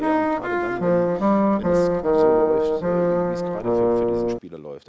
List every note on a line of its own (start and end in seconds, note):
0.00 0.40 D#4
0.43 0.80 F4
0.80 1.19 F3
1.19 1.59 G3
1.62 2.02 F3
2.02 2.80 D#3
2.80 3.60 F3
3.62 4.39 A#2